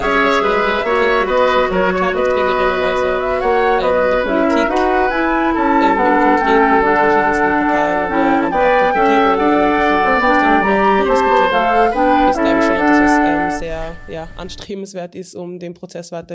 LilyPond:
<<
  \new Staff \with { instrumentName = "flute" } { \time 4/4 \tempo 4 = 141 e''2. dis''4 | cis''4 dis''2~ dis''8 e''8 | fis''4 dis''4 e''4 fis''4 | gis''4 a''4 fis''4 g''4 |
fis''2. g''8. a''16 | g''2 fis''2 | g''4 ais''4 a''4 f''4 | g''4 e''4 fis''2 | }
  \new Staff \with { instrumentName = "oboe" } { \time 4/4 cis''4 b'4 cis''4 b'4 | ais'8 cis''8 b'2. | cis''4 b'4. ais'8 b'4~ | b'4 a'2.~ |
a'1 | d''4 e''4 d''2~ | d''2 c''2 | b'4 a'2. | }
  \new Staff \with { instrumentName = "clarinet" } { \time 4/4 gis'2 fis'2~ | fis'1~ | fis'2 e'4 fis'4 | e'2 d'4 cis'4 |
d'2. e'4 | b'4 a'2. | d'4 g'2 a'4 | d'4 e'4 d'2 | }
  \new Staff \with { instrumentName = "bassoon" } { \time 4/4 cis'4 gis4 ais4 b4 | fis4 b2. | ais4 b4 cis'4 dis'4 | e'4 cis'4 b4 a4 |
d2 d'4 cis'4 | b4 cis'4 d'4. c'8 | b8 a8 g4 c'8 b8 a4 | b4 cis'4 d'2 | }
>>